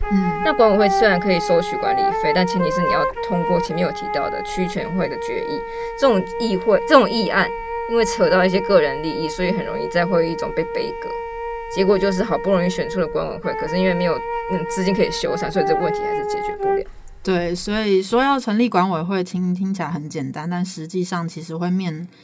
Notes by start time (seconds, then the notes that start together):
0.02 G#4
0.78 G4
1.06 G#4
1.84 G4
2.10 A4
2.36 A#4
2.59 C5
3.15 A#4
3.69 G#4
4.76 A#4
13.43 A4
13.65 A#4
15.25 G#4
15.54 G4
15.79 G#4
16.58 G4